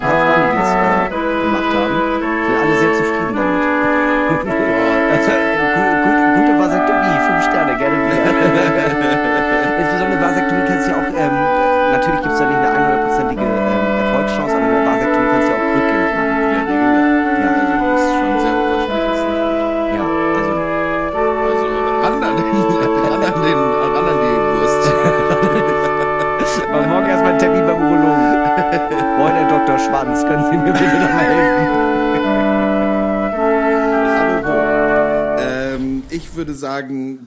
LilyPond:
<<
  \new Staff \with { instrumentName = "flute" } { \time 4/4 \tempo 4 = 54 e''4 b'4 cis''4 d''4 | e''4 fis''4 e''2 | fis''2 g''4 fis''4 | e''2. fis''4~ |
fis''4 e''4 d''2 | cis''4 d''2. | e''4 fis''4 g''4 fis''4~ | fis''4 e''2 d''4 | }
  \new Staff \with { instrumentName = "oboe" } { \time 4/4 gis'8 a'8 b'4 a'4 gis'4 | a'2 g'4 a'4~ | a'2 b'4 fis'4 | b'4 a'2. |
b'2 a'8 gis'8 a'4~ | a'1~ | a'1 | b'2 a'8 g'8 fis'4 | }
  \new Staff \with { instrumentName = "clarinet" } { \time 4/4 b4 e'2 d'4 | e'4 d'4 b4 e'4 | d'1~ | d'4 cis'8 d'8 e'8 cis'8 d'4~ |
d'4 e'2 fis'4 | e'4 fis'2. | cis'4 d'4 e'4 d'4~ | d'2 cis'4 a4 | }
  \new Staff \with { instrumentName = "bassoon" } { \time 4/4 e8 fis8 gis4 a4 b4 | cis'4 d'2 cis'4 | d'4 cis'4 b4 a4 | g4 a8 b8 cis'8 a8 d'8 cis'8 |
b8 a8 gis4 e4 a4~ | a4 d2. | a4 d'4 cis'4 d'8 cis'8 | b8 a8 g4 a4 d4 | }
>>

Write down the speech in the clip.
paar Freunde, die das äh, gemacht haben. Sind alle sehr zufrieden damit. Ja, also, gut, gut, gute Vasektomie, fünf Sterne, gerne wieder. Insbesondere Vasektomie kannst du ja auch, ähm, äh, natürlich gibt's da nicht eine 100%ige ähm, Erfolgschance, aber eine Vasektomie kannst du ja auch rückgängig machen. in der Regel ja. Ja. Also ist schon sehr unwahrscheinlich, dass es nicht geht. Ja, also Also ran an den, ran an den, ran an die Wurst. war morgen erstmal ein Termin beim Urologen. Moin, Herr Dr. Schwanz, können Sie mir bitte da mal helfen? Apropos. Ähm, ich würde sagen,